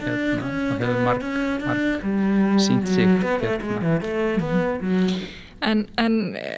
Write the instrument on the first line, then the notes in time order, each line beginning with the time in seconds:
cello
0.00 D4
0.40 C#4
0.82 B3
1.21 C#4
1.60 D4
2.02 G3
2.82 F#3
3.22 B3
3.39 A3
3.61 G#3
3.81 E3
4.01 A3
4.40 B3
4.80 F#3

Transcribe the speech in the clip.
hérna og hefur marg, marg sínt sig hérna mm -hmm. En, en